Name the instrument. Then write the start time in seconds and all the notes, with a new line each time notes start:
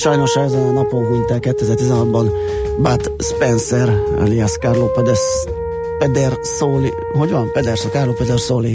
horn
0.01 A#4
0.46 G#4
0.91 A#4
1.37 G#4
3.20 A#4
3.65 G#4
4.36 A#4
4.59 C5
5.46 A#4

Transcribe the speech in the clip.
sajnos ezen a napon hunyt el 2016-ban Bud Spencer, alias Carlo Pedes Peder Szóli, hogy van? Pederso, Carlo Peder Szóli,